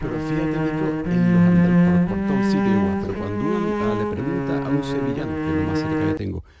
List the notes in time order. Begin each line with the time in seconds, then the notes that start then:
0.01 D#3
1.05 F3
2.06 G3
3.15 G#3
4.16 C#3
5.17 D#3